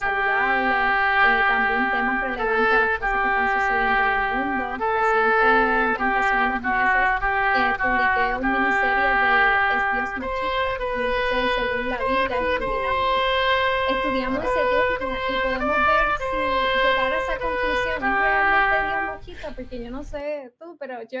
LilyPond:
\new Staff \with { instrumentName = "oboe" } { \time 4/4 \tempo 4 = 100 g'1 | a'4 g'2. | a'2 g'4 fis'4 | g'4 fis'4 g'2~ |
g'4 c''4 b'2 | c''8 b'8 c''2. | b'4 c''4 d''4 c''4~ | c''4 b'4 g'2 | }